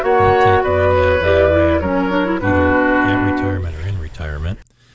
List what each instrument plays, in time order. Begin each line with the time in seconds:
0.00 bassoon A#3, clarinet F#4, oboe C#5, flute F#5
0.62 bassoon B3, oboe B4, flute D5
0.94 flute C#5
1.20 bassoon E3, clarinet G4, flute D5
1.50 clarinet E4
1.80 bassoon F#3, clarinet C#4, oboe A#4, flute C#5
2.10 clarinet D4
2.25 clarinet E4
2.39 bassoon B2, clarinet D4, oboe F#4, flute B4